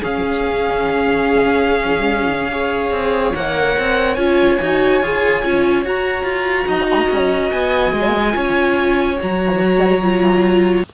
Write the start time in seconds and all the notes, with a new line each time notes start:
0.00 C#4 G#4 F5
2.51 G#4 C#5
2.90 C4
3.34 A#3 A#4 F#5
3.78 C4
4.15 C#4 F4 G#5
4.61 D#4 F#4
5.02 F4 G#4
5.44 C#4 F4
5.85 F#4 A#5
6.24 F4
6.67 D#4 D#5
7.10 C#4
7.51 B3 G#5
7.92 G#3
8.32 C#4 F4 C#5
9.19 F#3 F#4 A#5
10.02 F4